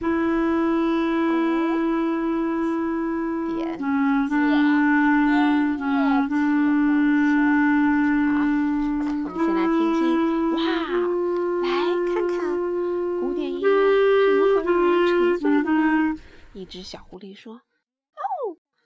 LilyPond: \new Staff \with { instrumentName = "clarinet" } { \time 4/4 \tempo 4 = 119 e'1~ | e'2.~ e'8 cis'8~ | cis'8 d'2. cis'8~ | cis'8 d'2.~ d'8~ |
d'2~ d'8 e'4.~ | e'4. f'2~ f'8~ | f'2. g'4~ | g'4 f'4. d'8 dis'4 | }